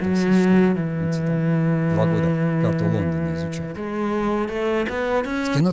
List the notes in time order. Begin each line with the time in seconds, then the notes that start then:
0.00 F#3
0.75 E3
3.75 G#3
4.48 A3
4.89 B3
5.24 C#4